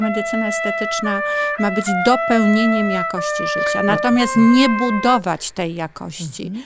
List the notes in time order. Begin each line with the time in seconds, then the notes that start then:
0.00 E5
1.03 D5
1.57 E5
1.85 F5
2.11 E5
3.15 D5
4.19 C5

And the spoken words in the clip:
medycyna estetyczna ma być dopełnieniem jakości życia. Natomiast nie budować tej jakości,